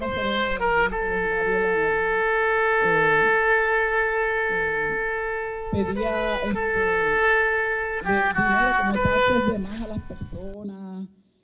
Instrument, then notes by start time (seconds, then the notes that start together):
oboe
0.00 C5
0.59 A#4
0.90 A4
5.95 B4
6.54 A4
8.04 G4
8.34 F#4
8.94 B4